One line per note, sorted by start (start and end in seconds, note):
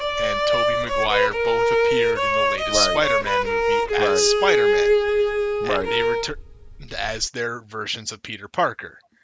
0.00 0.86 D5
0.87 1.09 C#5
1.09 1.31 B4
1.32 2.15 A#4
2.15 2.57 C#5
2.57 3.00 D#5
3.01 3.23 C#5
3.25 3.44 B4
3.44 3.88 A#4
3.88 5.82 G#4
5.84 6.27 A#4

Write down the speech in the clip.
and Tobey Maguire both appeared in the latest Right. Spider-Man movie as Right. Spider-Man. Right. they returned as their versions of Peter Parker.